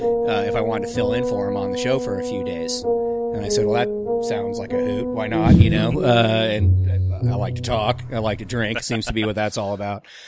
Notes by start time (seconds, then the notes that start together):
0.00 A#3
0.94 B3
2.83 A#3
3.44 G#3
4.05 A#3
4.70 B3
5.30 E3
5.94 F#3
6.57 F#2
7.21 B2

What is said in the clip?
uh, if I wanted to fill in for him on the show for a few days. And I said, well, that sounds like a hoot. Why not? You know, uh, and I like to talk. I like to drink. Seems to be what that's all about.